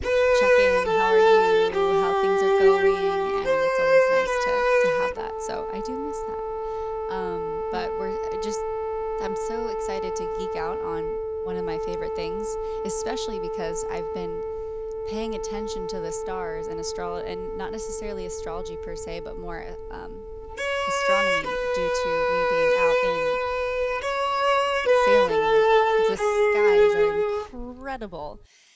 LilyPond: \new Staff \with { instrumentName = "violin" } { \time 4/4 \tempo 4 = 70 b'4 a'4 g'2 | c''4 b'4 a'2~ | a'1~ | a'1~ |
a'1~ | a'1 | cis''4 b'2. | cis''4 b'8 a'4 gis'4. | }